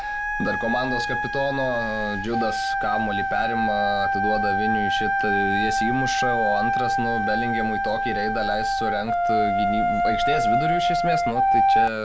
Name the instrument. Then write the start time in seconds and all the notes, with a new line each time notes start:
flute
0.00 G#5
2.31 G5
9.06 F5
11.33 G5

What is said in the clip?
Dar komandos kapitono Džiudas Kamolį perima, atiduoda Viniui šitą, jis įmuša, o antras, nu, Belingiamui tokį reidą leis surenkti gynyb... aikštės vidurių iš esmės, nu, tai čia